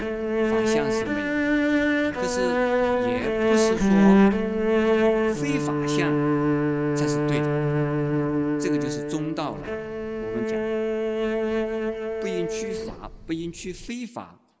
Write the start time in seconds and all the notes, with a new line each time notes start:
0.00 A3
1.06 D4
2.14 B3
3.22 A3
3.80 G3
4.31 A3
5.35 D3
9.66 A3